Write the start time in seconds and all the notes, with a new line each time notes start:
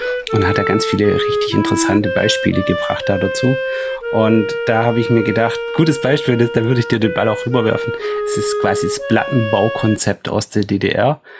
0.00 B4
0.27 A4
1.00 G#4
1.49 E4
2.00 C5
2.51 D5
3.00 C5
4.00 A#4
7.00 B4
7.49 A#4
7.99 G#4
8.98 C#5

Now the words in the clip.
Und hat da ganz viele richtig interessante Beispiele gebracht da dazu. Und da habe ich mir gedacht, gutes Beispiel, das, da würde ich dir den Ball auch rüberwerfen. Es ist quasi das Plattenbaukonzept aus der DDR,